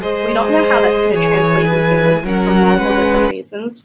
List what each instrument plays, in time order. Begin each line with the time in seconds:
0.00 cello G#3, viola G#4, violin C5 D#5
1.12 cello E3, violin C#5 G#5
1.64 violin B4
2.23 cello F#3, viola C#4, violin A#4 F#5
2.78 cello G#3, violin B4